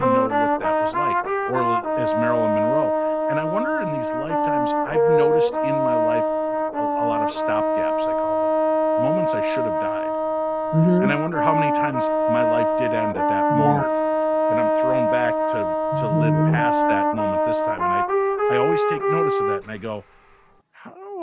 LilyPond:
\new Staff \with { instrumentName = "trombone" } { \time 4/4 \tempo 4 = 98 c'8 d'8 dis'8 f'8 g'8 f'8 dis'4~ | dis'2. d'4 | ais4 dis'2 d'4 | dis'1~ |
dis'2~ dis'8 d'4 dis'8~ | dis'4. d'4 dis'4.~ | dis'2. d'4 | dis'4 f'8 g'8 gis'4 g'4 | }